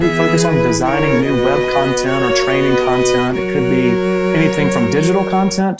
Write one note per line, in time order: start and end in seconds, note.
0.00 0.83 E3
0.00 0.41 B3
0.00 0.83 G#4
0.00 0.39 E5
0.39 1.24 E4
0.39 0.81 B4
0.85 1.04 D#3
0.85 1.26 A#4
0.85 1.22 C#5
1.04 1.25 C#3
1.22 1.67 B2
1.22 5.61 F#4
1.22 2.08 B4
1.22 2.05 D#5
1.69 2.10 B3
2.05 2.51 A#3
2.05 2.47 C#5
2.05 2.70 C#5
2.49 2.92 B3
2.49 3.33 D#5
2.70 2.81 B4
2.83 2.89 A#4
2.89 3.34 B2
2.89 3.30 B4
3.32 5.62 F#3
3.32 5.61 A#4
3.32 5.62 C#5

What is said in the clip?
who focus on designing new web content or training content. It could be anything from digital content